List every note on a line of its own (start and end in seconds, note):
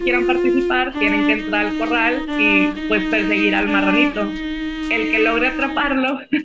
0.00 0.91 F4
0.94 1.37 D4
1.37 2.27 D#4
2.27 2.73 D4
2.76 3.66 D#4
3.66 4.12 D4
4.13 5.96 D#4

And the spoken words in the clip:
quieran participar tienen que entrar al corral y pues perseguir al marranito. El que logre atraparlo